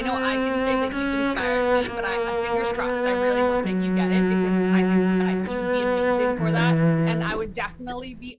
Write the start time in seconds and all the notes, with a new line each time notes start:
0.00 C4
0.91 C#4
1.39 B3
1.86 A#3
2.75 B3
3.63 F#3
5.46 B3
6.38 E3